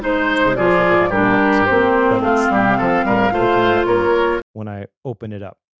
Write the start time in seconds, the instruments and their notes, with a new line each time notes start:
0.00 bassoon G#3, clarinet D#4, oboe C5, flute C5
0.56 bassoon F3, clarinet F4, oboe G#4, flute D5
1.09 bassoon G3, clarinet D4, oboe G4, flute A#4
1.66 bassoon A#3, clarinet C4, flute C5
2.19 bassoon A3, oboe F4, flute F5
2.50 bassoon G3, oboe G4
2.77 bassoon F3, oboe A4
3.04 bassoon G3, oboe A#4
3.31 bassoon A3, clarinet F4, oboe C5
3.85 bassoon A#3, oboe A#4, flute C#5